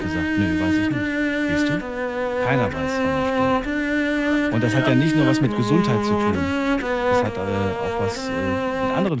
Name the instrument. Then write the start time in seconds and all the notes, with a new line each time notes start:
cello
0.00 D#4
0.91 D4
1.80 B3
2.72 C4
3.64 D4
4.52 D#4
5.45 G#3
6.34 C#4
6.81 B3
7.26 A#3
8.15 C4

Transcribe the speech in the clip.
gesagt, nö, weiß ich nicht. Siehst du? Keiner weiß, wann er stirbt. Und das hat Ja, ja nicht nur ja. was mit Gesundheit zu tun. Das hat äh, auch was äh, mit anderen